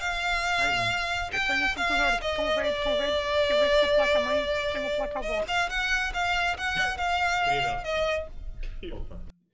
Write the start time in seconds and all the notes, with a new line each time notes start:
0.00 F5
1.32 G5
1.76 F5
2.21 D#5
2.63 D5
5.21 D#5
5.47 F5
5.69 F#5
6.13 F5
6.57 F#5
6.97 F5
7.84 D#5